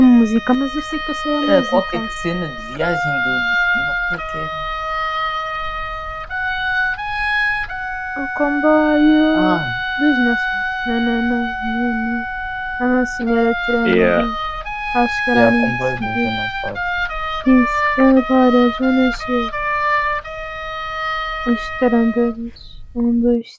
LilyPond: \new Staff \with { instrumentName = "oboe" } { \time 4/4 \tempo 4 = 86 dis''1 | f''2 dis''2~ | dis''4 fis''4 gis''4 fis''4~ | fis''1~ |
fis''2. f''4 | dis''4 gis''2 g''4 | f''8 dis''8 d''4 dis''4 f''8 dis''8 | d''4 dis''2. | }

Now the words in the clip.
música, mas eu sei que eu sei a Era música. qualquer cena de viagem do. Não, como é que era? O comboio Ah, dos dinossauros. Nanana, nanana. Chama a senhora Trem. Yeah. Ao chegar é ao o comboio dos início. dinossauros. Disse, agora eles vão nascer. Os tarandanos. Um, dois,